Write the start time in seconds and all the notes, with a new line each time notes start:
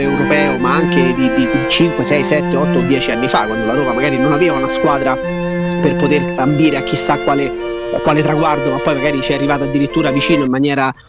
0.00 G3 E4 A#4 G5
0.57 F3 F4 C5 A5
1.14 C4 E4 G5
1.45 A#3
1.73 A3 F4 A5
2.04 G3
2.30 F3
2.60 D5
2.78 E5
2.90 A#3 D5 G5
3.49 C4 E4 C5
5.22 F3 F4 A5
6.38 A3 F5
7.56 A#3 A#4 D5
9.88 A3 C5
10.18 D#4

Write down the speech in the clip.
europeo ma anche di, di 5, 6, 7, 8 o 10 anni fa quando la Roma magari non aveva una squadra per poter ambire a chissà quale, quale traguardo ma poi magari ci è arrivata addirittura vicino in maniera